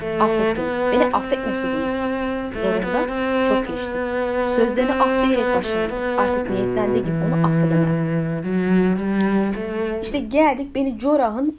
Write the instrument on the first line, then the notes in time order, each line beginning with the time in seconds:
cello
0.00 A3
0.56 B3
1.11 C4
2.53 A3
2.82 B3
3.08 C4
3.65 B3
4.78 C4
5.34 B3
5.62 A3
5.89 B3
6.48 B2
7.03 E3
8.43 F#3
8.96 G3
9.55 A3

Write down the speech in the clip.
Affet beni. Beni affetmek zorundasın. Zorunda? Çok geçti. Sözlerini af diyerek başlamaydı. Artık niyetlendiği gibi onu affedemezdi. İşte geldik beni Jorah'ın